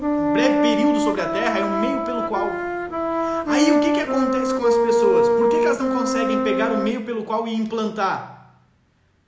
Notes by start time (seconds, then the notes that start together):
0.00 D4
1.15 E4
2.31 F4
2.90 E4
3.45 D4
4.05 C4
4.61 A#3
5.77 C4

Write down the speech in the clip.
breve período sobre a Terra é o meio pelo qual. Aí o que, que acontece com as pessoas? Por que, que elas não conseguem pegar o meio pelo qual e implantar?